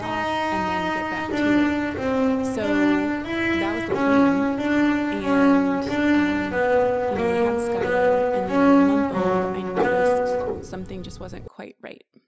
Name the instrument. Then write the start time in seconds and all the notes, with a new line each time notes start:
double bass
0.00 D#4
1.31 D4
1.96 C4
2.61 D4
3.24 E4
3.93 C#4
4.58 D4
5.21 C#4
5.88 D4
6.51 B3
7.17 A#3
7.83 B3
8.48 C#4
9.13 F#3
9.82 B3